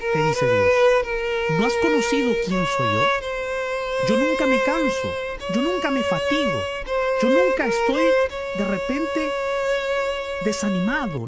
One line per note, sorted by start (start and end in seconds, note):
0.00 0.35 A#4
0.35 1.03 B4
1.03 2.47 A#4
2.50 3.21 C#5
3.21 5.38 C5
5.40 6.84 C#5
6.86 7.58 C5
7.60 7.92 A#4
7.92 8.28 C5
8.29 11.18 C#5